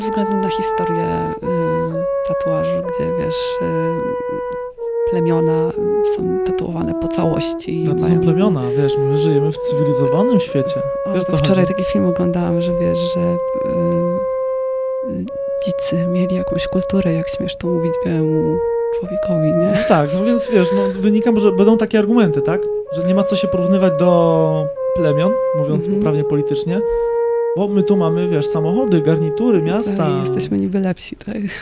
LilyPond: \new Staff \with { instrumentName = "horn" } { \time 4/4 \tempo 4 = 63 a'4. b'8 cis''4 b'4~ | b'4 ais'4 gis'8 fis'8 e'4 | fis'4 gis'4 b'4 cis''4~ | cis''4 c''2. |
cis''2~ cis''8 b'8 ais'4 | dis''4 cis''8 b'8 ais'4 gis'4 | cis''2 c''4 gis'4 | ais'4 gis'2~ gis'8 fis'8 | }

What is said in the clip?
względu na historię y, tatuażu, gdzie wiesz, y, plemiona są tatuowane po całości. No to mają... są plemiona, wiesz, my żyjemy w cywilizowanym świecie. O, Wiesz, to co wczoraj chodzi? taki film oglądałam, że wiesz, że y, y, dzicy mieli jakąś kulturę, jak śmiesz to mówić białemu człowiekowi, nie? No tak, no więc wiesz, no wynika, że będą takie argumenty, tak? Że nie ma co się porównywać do plemion, mówiąc Mhm. poprawnie politycznie, bo my tu mamy, wiesz, samochody, garnitury, miasta. Tak, jesteśmy niby lepsi, tak?